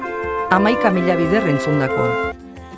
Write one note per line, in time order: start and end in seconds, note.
0.00 0.92 F4
0.00 0.48 F4
0.00 0.50 A4
0.00 0.47 C5
0.49 0.74 E4
0.49 0.93 B4
0.49 0.94 D5
0.74 0.96 D4
0.93 1.65 C4
0.93 1.86 G4
0.93 2.31 C5
0.93 1.86 E5
1.65 1.87 A#3
1.86 2.32 A3
1.86 2.32 C4
1.86 2.32 F5